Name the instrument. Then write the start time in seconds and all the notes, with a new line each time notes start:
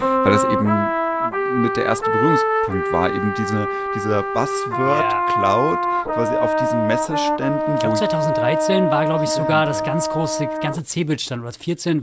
trombone
0.00 C4
0.65 E4
1.32 G4
2.02 A4
2.69 G4
4.71 F4
6.08 D#4
7.10 D4
7.40 D#4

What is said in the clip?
weil das eben mit der erste Berührungspunkt war, eben diese, dieser Buzzword yeah. Cloud quasi auf diesen Messeständen. Ich glaube 2013 war, glaube ich, sogar das ganz große, ganze Cebit stand, oder 14